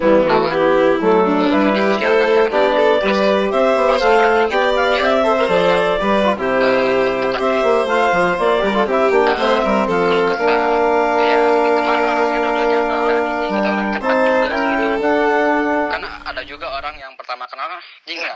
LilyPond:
<<
  \new Staff \with { instrumentName = "clarinet" } { \time 4/4 \tempo 4 = 120 e'8 fis'8 g'4 a'4 b'4 | c''4 d''2 e''4 | f''4 g''8 f''8 e''4 d''4~ | d''8. c''2 e''4 f''16~ |
f''8. d''4 e''8 g''8 e''4 f''16~ | f''1~ | f''2. g''4 | a''4 g''4 fis''2 | }
  \new Staff \with { instrumentName = "violin" } { \time 4/4 b4 e'4. d'4 g'8 | a'4 g'8 a'8 b'4 c''4~ | c''4 d''4. c''4. | b'8. g'2 c''4~ c''16~ |
c''4~ c''16 ais'16 a'16 g'4 c''8 ais'8 a'16~ | a'8. ais'2.~ ais'16~ | ais'1 | c''4 ais'8 a'2~ a'8 | }
  \new Staff \with { instrumentName = "trombone" } { \time 4/4 g8 a8 b4 a4 e'4~ | e'4 d'4 g'2 | a'4 g'4. a'16 ais'16 a'4 | g'8 f'16 e'2 g'4 f'16~ |
f'4~ f'16 g'16 f'16 e'8 d'8 c'4~ c'16~ | c'8. d'2.~ d'16~ | d'1 | dis'4 e'4 d'2 | }
  \new Staff \with { instrumentName = "bassoon" } { \time 4/4 e2 fis4 g4 | a4 b4 g4 c'8 b8 | a4 b4 c'4 f4 | g8. c2 c'8 ais8 a16~ |
a16 f8 ais8 g8 c'8 ais8 a8 g8 f16~ | f8. ais2.~ ais16~ | ais2. g4 | c'4 cis'4 d'2 | }
>>